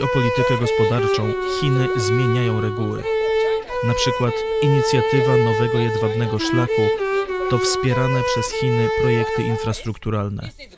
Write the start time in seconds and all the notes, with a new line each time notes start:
0.00 B4
0.63 A4
0.96 G4
1.22 F#4
3.02 A4
3.68 B4
4.26 A4
6.37 E4
6.67 A4
6.98 G4
7.28 F#4
7.89 B4
8.50 A4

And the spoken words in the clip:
o politykę gospodarczą, Chiny zmieniają reguły. Na przykład inicjatywa nowego jedwabnego szlaku to wspierane przez Chiny projekty infrastrukturalne.